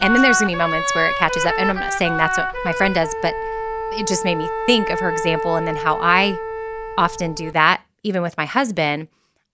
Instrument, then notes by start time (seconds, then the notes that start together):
oboe
0.00 F#4
0.52 C#5
1.27 B4
1.48 A4
1.74 G4
2.04 F#4
2.53 B4
3.01 A4